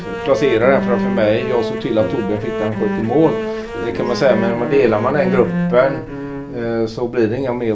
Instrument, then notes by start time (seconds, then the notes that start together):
cello
0.00 A#3
0.30 A3
0.62 G3
1.22 A3
1.82 A#3
2.41 A3
2.74 G3
3.04 A3
3.64 A#3
3.96 G#3
4.25 G3
4.54 D#3
4.85 G#3
5.14 F#3
5.45 F3
5.78 D#3
6.07 C#3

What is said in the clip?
placerade den framför mig. Jag såg till att Mm. Torbjörn fick den, han sköt i mål. Det precis. kan man säga, men man delar man den gruppen eh, så blir det inga mer